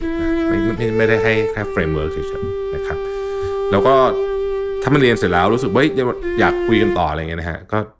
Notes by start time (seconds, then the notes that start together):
0.01 E4
0.77 A4
1.59 G4
6.21 F4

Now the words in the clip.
นะไม่ไม่ไม่ไม่ได้ให้แค่ framework เฉยๆนะครับ แล้วก็ถ้ามันเรียนเสร็จแล้วรู้สึกว่าอยากคุยกันต่ออะไรเงี้ยนะฮะก็